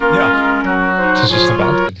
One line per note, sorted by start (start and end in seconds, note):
0.00 0.31 A#3
0.00 0.96 C#4
0.00 0.64 F4
0.00 0.95 A#4
0.31 0.63 G#3
0.63 1.27 F#3
0.63 1.28 F#4
0.97 1.28 D#4
0.97 1.28 C5
1.28 1.57 F3
1.28 1.89 F4
1.28 1.58 G#4
1.28 1.89 C#5
1.57 1.89 F#3
1.57 1.89 A#4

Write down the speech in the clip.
Ja, Das ist ein Wahnsinn.